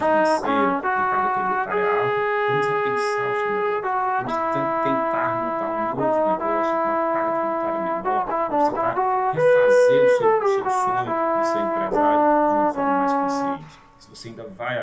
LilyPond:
\new Staff \with { instrumentName = "trombone" } { \time 4/4 \tempo 4 = 141 dis'4 cis'4 fis'2 | gis'1~ | gis'4 fis'4 e'2~ | e'2 dis'4 e'4~ |
e'2. fis'8 e'8 | d'8 e'8 fis'4 b'2 | a'8 g'8 fis'4 e'2 | d'2 cis'2 | }